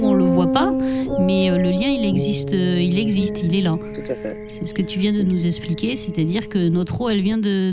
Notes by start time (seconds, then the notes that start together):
0.00 C4
1.08 C#4
2.11 C#3
3.15 G#3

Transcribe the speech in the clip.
on le voit pas, mais euh, le lien il existe, euh, il existe, il est là. Tout à fait. C'est ce que tu viens de nous expliquer, c'est-à-dire que notre eau, elle vient de,